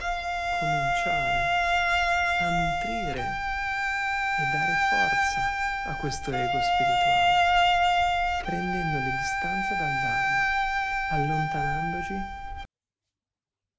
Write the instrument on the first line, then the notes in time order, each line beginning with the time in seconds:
violin
0.00 F5
3.16 G5
6.32 F5
8.44 G5